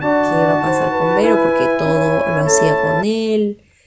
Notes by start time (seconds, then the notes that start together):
0.00 D4 F#4 D5 A5
0.60 D#4 C5
0.91 B4
1.21 E4 G#5
1.82 C#4 C#5
2.44 A3 A5